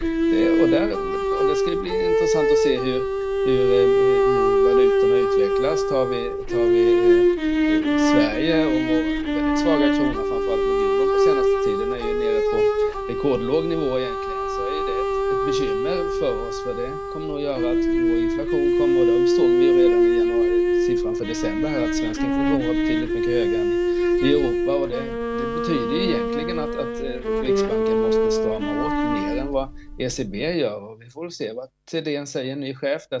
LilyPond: \new Staff \with { instrumentName = "viola" } { \time 4/4 \tempo 4 = 65 e'4 g'4 a'4 g'4~ | g'2. f'4 | dis'8 d'8 dis'4 d'4 g'4~ | g'4 gis'4 g'2~ |
g'2. e'4 | f'2. dis'4 | cis'8 dis'8 f'2 ais4~ | ais4. a16 g16 a4 d'4 | }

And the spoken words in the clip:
det, och, där, och det ska ju bli intressant att se hur, hur, hur valutorna utvecklas. Tar vi, tar vi Eh, Sverige och vår väldigt svaga krona, framförallt mot euron på senaste tiden, är ju nere på rekordlåg nivå egentligen, så är det ett, ett bekymmer för oss, för det kommer nog göra att vår inflation kommer, och det såg vi ju redan i januari, siffran för december här, att svensk inflation var betydligt mycket högre än i, i Europa, och det, det betyder ju egentligen att, att eh, Riksbanken måste strama åt mer än vad ECB gör, och vi får se vad Thedéen säger, ny chef där,